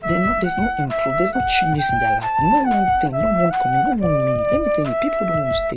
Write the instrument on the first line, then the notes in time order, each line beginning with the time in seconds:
flute
0.01 E5
0.43 F#5
0.88 E5
1.32 F#5
1.77 G5
2.21 A5
2.64 F#5
3.12 E5
3.50 F#5
4.00 D5
4.84 E5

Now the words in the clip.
there's no improve, there's no changes in their life. No one thing, no one coming, no one meaning. Let me tell you, people don't want to stay